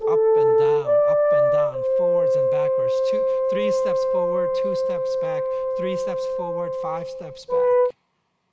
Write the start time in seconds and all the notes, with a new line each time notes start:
0.00 A4
0.85 D5
1.73 C5
7.48 B4